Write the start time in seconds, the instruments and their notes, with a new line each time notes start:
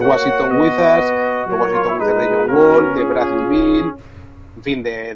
0.00 tuba A#3, trombone F#4, horn C#5, trumpet F#5
0.50 tuba B3, horn B4, trumpet D#5
1.46 tuba F#3, horn A#4, trumpet C#5
1.72 trombone F4
1.87 trombone E4
1.99 tuba G#3, trombone D#4, horn G#4, trumpet B4
2.48 tuba A#3, trombone C#4, horn F#4, trumpet A#4
2.74 tuba B3
2.94 tuba C#4, horn F4, trumpet G#4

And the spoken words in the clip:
Washington Wizards, los Washington Wizards de John Wall, de Bradley Bill, en fin, de,